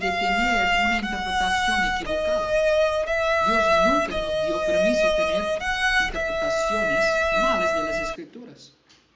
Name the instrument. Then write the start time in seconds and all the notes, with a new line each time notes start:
violin
0.00 F5
1.02 F#5
2.05 D#5
3.06 E5
4.10 D#5
5.59 F#5
6.14 E5